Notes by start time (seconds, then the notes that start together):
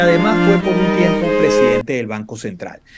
0.00 G#3 D4 F4 F5
0.31 F3
0.59 G3 D#4 A#4 D#5
1.21 G#3 G#4 C5